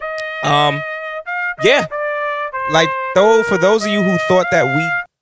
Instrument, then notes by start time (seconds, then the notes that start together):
trumpet
0.00 D#5
1.25 F5
1.58 D#5
1.90 D5
2.52 C5
3.15 A#4
3.80 D#5
4.41 F5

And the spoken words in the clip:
Um, yeah, like though for those of you who thought that we